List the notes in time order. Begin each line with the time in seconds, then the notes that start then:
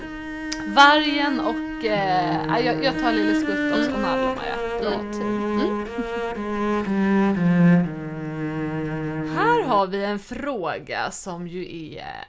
0.00 D#4
1.95 D#3
2.93 D#4
3.42 D4
3.90 C4
4.37 A#3
4.92 G#3
5.86 A#3
6.35 G#3
6.85 G3
7.35 F3
7.84 D#3